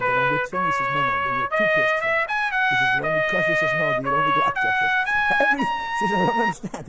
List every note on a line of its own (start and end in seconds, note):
0.00 0.50 B4
0.52 1.50 C#5
1.50 2.00 D#5
2.00 2.26 E5
2.28 2.51 G#5
2.51 3.02 F#5
3.03 4.03 D#5
4.04 4.54 C#5
4.55 5.05 F#5
5.05 5.56 G#5
5.57 6.53 A#5